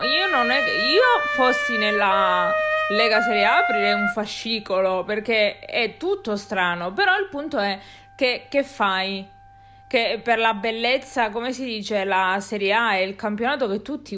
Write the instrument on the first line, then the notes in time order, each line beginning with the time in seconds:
trumpet
0.00 D#5
1.01 D5
2.09 D#5
3.13 F5
4.16 G5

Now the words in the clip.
Io non è io fossi nella Lega Serie A aprirei un fascicolo perché è tutto strano. Però il punto è che, che fai? Che per la bellezza, come si dice, la Serie A è il campionato che tutti